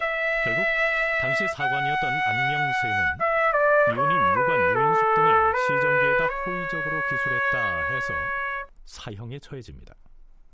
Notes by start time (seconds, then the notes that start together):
0.00 E5
1.58 F#5
3.19 E5
3.52 D5
3.96 C#5
4.35 B4
4.75 A4
5.53 B4
6.29 C#5